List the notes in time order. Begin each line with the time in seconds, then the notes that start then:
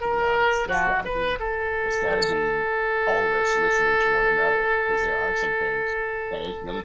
0.00 A#4
0.68 F#4
1.04 B4
1.39 A4